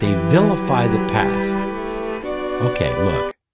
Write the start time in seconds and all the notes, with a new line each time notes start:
0.00 E3 E4 G4 B4
0.53 F#3
1.12 G3
1.68 A3
2.21 B3 D4 F#4 D5
2.78 G4 B4